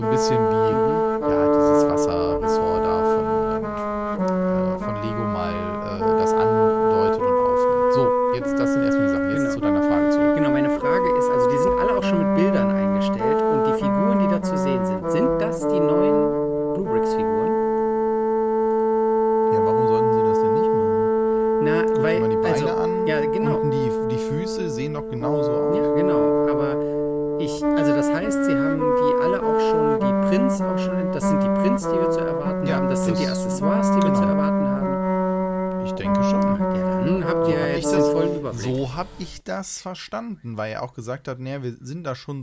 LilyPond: \new Staff \with { instrumentName = "bassoon" } { \time 4/4 \tempo 4 = 50 a4 d4 a4 gis8 fis8 | gis4 a4 b4 cis'4 | d'4 b4 g4 a8 g8 | fis8 e8 d4 a2~ |
a1~ | a4 d2 d'8 cis'8 | b8 a8 g8 fis8 g8 e8 fis4 | g4 fis4 g8 fis8 e8 d8 | }